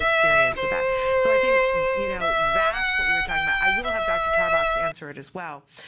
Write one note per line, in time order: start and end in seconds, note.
0.00 0.52 E5
0.56 2.19 C5
2.19 2.73 E5
2.73 3.27 F#5
3.28 3.82 G5
3.84 4.92 E5